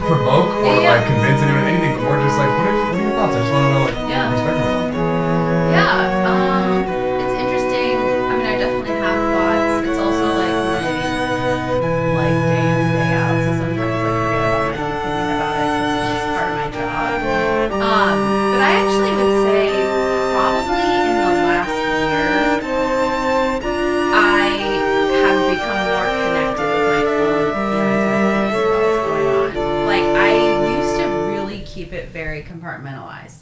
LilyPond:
<<
  \new Staff \with { instrumentName = "violin" } { \time 4/4 \tempo 4 = 61 dis''2 b'4 cis''4 | dis''4 cis''2 b'4~ | b'4 e''4 fis''2 | gis''2 e''4 fis''4~ |
fis''4 g''4 ais''2 | a''2 g''4 a''4 | ais''4 g''2 f''8 e''8~ | e''2 d''2 | }
  \new Staff \with { instrumentName = "saxophone" } { \time 4/4 b'4 ais'4 gis'4 fis'8 e'8 | dis'4 gis'4 fis'2~ | fis'4 b'4 cis''4 b'4~ | b'2 cis''4 a'4~ |
a'4 ais'8 c''8 d''2 | dis''4 f''4 ais'4 c''4 | d''4 ais'8 c''8 d''2~ | d''4 cis''4 a'2 | }
  \new Staff \with { instrumentName = "viola" } { \time 4/4 gis'4 dis'2 cis'4 | b2 ais4 dis'4~ | dis'4 e'2 dis'4 | e'2. d'4~ |
d'2 g'2~ | g'4 f'4 dis'2 | f'4 g'4 ais'4 a'4 | ais'4 a'8 g'8 f'2 | }
  \new Staff \with { instrumentName = "cello" } { \time 4/4 gis4 g4 gis4 ais4 | b4 e4 fis4 b,4~ | b,4 gis4 a4 b4 | e2 a4 d'4~ |
d'4 ais8 a8 g2 | c'4 d'4 dis'8 d'8 c'4 | d'4 dis'4 ais8 c'8 d'4 | g4 a4 d2 | }
>>